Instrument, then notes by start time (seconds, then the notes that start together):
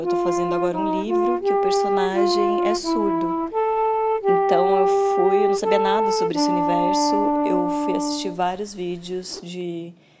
saxophone
0.00 F4
0.70 D#4
1.05 F4
1.40 G4
2.09 F4
2.79 E4
3.51 A4
4.20 G4
5.61 A4
6.30 D4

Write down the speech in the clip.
Eu estou fazendo agora um livro que o personagem é surdo. Então eu fui, eu não sabia nada sobre esse universo. Eu fui assistir vários vídeos de